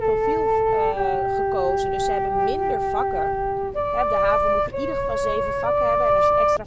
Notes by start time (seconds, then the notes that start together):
0.00 A4
0.94 G4
3.74 D5
4.71 C#5
5.64 D5